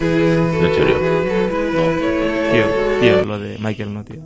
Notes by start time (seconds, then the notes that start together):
0.00 E3 E4 G#4 B4
0.51 F#4 A4
0.74 D#3
0.99 E3 G#4
1.24 F#3 A4
1.49 G#3 E4 B4
1.72 E3
1.99 A3 C#5
2.26 A4
2.74 G#3 F#4
2.99 F#3 D5